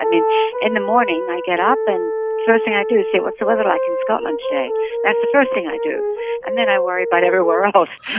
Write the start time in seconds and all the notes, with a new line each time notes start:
0.01 A4
0.51 B4
1.52 A4
3.39 C5
4.18 A#4
4.41 C5
4.67 A4
4.89 A#4
5.41 C5
5.68 A#4
5.93 G#4
6.16 A#4
6.42 C5
6.95 A#4
7.40 A4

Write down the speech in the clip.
I mean, in the morning I get up and first thing I do is say, "What's the weather like in Scotland today?" That's the first thing I do, and then I worry about everywhere else,